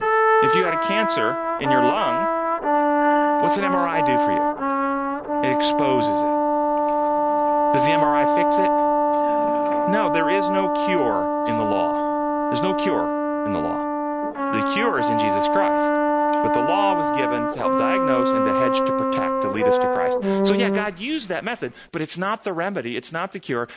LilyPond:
\new Staff \with { instrumentName = "trombone" } { \time 4/4 \tempo 4 = 92 a'4 e'4. d'8 e'4 | d'4. cis'8 d'4 cis'4 | d'1~ | d'1~ |
d'1~ | d'2 cis'4 d'4~ | d'2. c'4~ | c'2 b4 g4 | }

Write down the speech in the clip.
If you had a cancer in your lung, what's an MRI do for you? It exposes it. Does the MRI fix it? No, there is no cure in the law. There's no cure in the law. The cure is in Jesus Christ. But the law was given to help diagnose and to hedge to protect, to lead us to Christ. So yeah, God used that method, but it's not the remedy, it's not the cure,